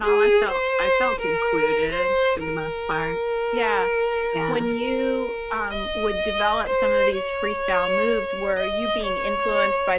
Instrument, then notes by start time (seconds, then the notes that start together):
violin
0.03 G#4
0.48 C5
1.18 A#4
1.90 C5
2.39 A#4
5.70 D#5
6.66 C5
7.12 C#5
8.55 D#5
9.02 C#5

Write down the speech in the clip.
all. I felt I felt included for the most part. Yeah. Yeah. When you um, would develop some of these freestyle moves, were you being influenced by